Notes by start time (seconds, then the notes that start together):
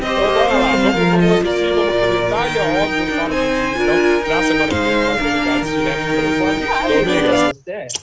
0.00 C4 C5 D#5
0.06 G4
0.25 A#3
0.48 A3 C4 F5
0.72 G3
0.94 F3 F4 A#4
1.19 A4 D#5
1.42 A#3 A#4 D5
1.91 A#2
2.34 D#3 D#4 G5
2.84 D#4
3.09 D4
3.27 C4 C5 G#5
3.75 D4 F4 A#4
4.20 D#4 G5
4.69 G#3 C5 F5
5.18 A#3 D4 A#4
5.62 D#3 D#4 G5
6.57 D#4
6.82 C5
7.05 B3 D4 D5
7.31 F5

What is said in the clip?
Então, bora lá, vamos, vamos assistir, vamos comentar e, óbvio, eu falo contigo, então, na semana que vem com mais novidades direto de você. Boa viagem, Domingas. Então, você.